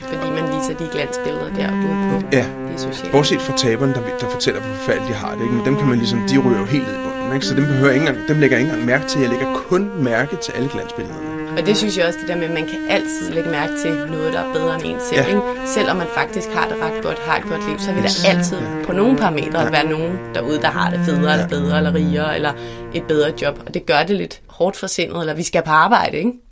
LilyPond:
\new Staff \with { instrumentName = "cello" } { \time 4/4 \tempo 4 = 81 c'4 b4 g4 c4 | c'4 b4 c'4 gis4 | g4 c'4 d'4 dis'4 | c'4 ais2 dis4 |
dis'2 d'4 c'4 | b4 c'8 ais8 a4 ais8 gis8 | g8 f8 dis8 d8 dis4 ais,4 | f4 f,4 ais,2 | }